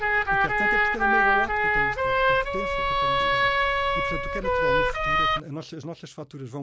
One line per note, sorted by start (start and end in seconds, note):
0.00 0.25 G#4
0.26 0.48 G4
0.48 0.97 G#4
0.99 1.47 G4
1.47 1.96 G#4
1.96 2.44 C5
2.44 4.41 C#5
4.43 4.92 B4
4.94 5.40 D#5